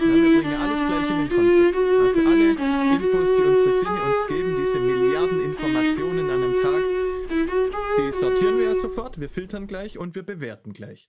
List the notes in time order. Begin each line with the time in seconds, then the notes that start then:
0.00 E4
0.43 D4
1.30 F4
1.72 F#4
2.14 E4
2.57 C#4
2.99 F#4
3.85 G#4
4.28 F#4
5.58 D#4
5.96 F#4
7.30 E4
7.47 F#4
7.72 G#4
8.12 F#4